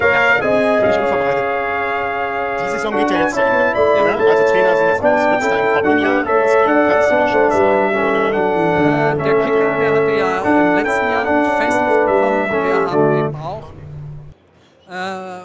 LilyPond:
<<
  \new Staff \with { instrumentName = "trumpet" } { \time 4/4 \tempo 4 = 144 f''4 gis''4 f''2~ | f''2. fis''8 gis''8 | a''4 b''4 a''2 | g''2 fis''4 e''4 |
fis''2 e''2 | fis''2 e''2~ | e''4 fis''4 g''4 fis''4~ | fis''4 e''2 d''4 | }
  \new Staff \with { instrumentName = "horn" } { \time 4/4 cis''4 dis''4. cis''4.~ | cis''2. a'8 b'8 | cis''4 d''4 cis''2 | d''4 a'4. b'8 cis''4 |
d''4. c''8 b'4 a'4~ | a'1~ | a'1 | b'2 a'8 g'8 fis'4 | }
  \new Staff \with { instrumentName = "trombone" } { \time 4/4 ais'4 gis'2.~ | gis'2. fis'4 | e'1 | d'4 e'4 fis'8 g'8 a'4~ |
a'4 d'2 cis'4 | d'2 cis'2~ | cis'4 d'4 e'4 d'4~ | d'2 cis'4 a4 | }
  \new Staff \with { instrumentName = "tuba" } { \time 4/4 ais4 c'4 cis'2~ | cis'2. d'4 | cis'8 b8 a8 gis8 a2 | b4 cis'4 d'4 a4 |
d'8 cis'8 b8 a8 g2 | fis8 e8 d4 a2~ | a4 d'4 cis'4 d'8 cis'8 | b8 a8 g4 a4 d4 | }
>>